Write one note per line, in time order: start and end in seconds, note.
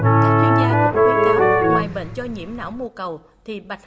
0.00 0.91 A2
0.00 0.69 C#4
0.00 0.92 E4
0.00 0.69 A4
0.69 0.94 D4
0.69 0.91 B4
0.92 1.13 A3
0.92 1.37 E4
0.92 1.86 A4
0.92 1.40 C#5
1.13 1.36 G#3
1.37 1.60 F#3
1.37 1.82 F#4
1.37 1.62 D5
1.60 1.83 E3
1.60 1.85 C#5